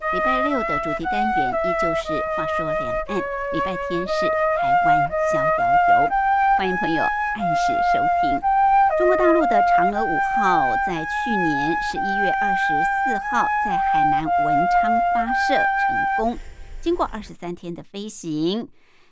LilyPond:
\new Staff \with { instrumentName = "flute" } { \time 4/4 \tempo 4 = 118 dis''4 e''4 fis''4 e''4 | dis''2 cis''2 | dis''4 f''4 dis''4 f''4 | g''4 gis''4. f''4.~ |
f''8 g''4 dis''4 f''4 g''8~ | g''4. gis''2 g''8~ | g''2 gis''4 g''4 | f''2 g''2 | }